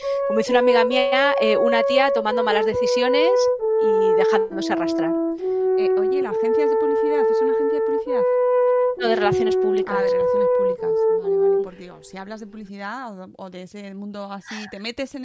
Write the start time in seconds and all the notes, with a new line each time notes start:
0.00 C#5
0.47 B4
0.89 C#5
2.28 B4
2.48 A4
2.70 B4
3.59 A4
4.50 E4
5.39 F#4
6.28 A4
8.06 B4
8.97 F#4
9.88 B4
10.78 A4
11.23 G4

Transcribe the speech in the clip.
como dice una amiga mía, eh, una tía tomando malas decisiones y dejándose arrastrar. Eh, oye, ¿la agencia es de publicidad? ¿Es una agencia de publicidad? No de relaciones públicas. Ah, de relaciones públicas. Vale, vale. Porque digo, si hablas de publicidad o, o de ese mundo así, ¿te metes en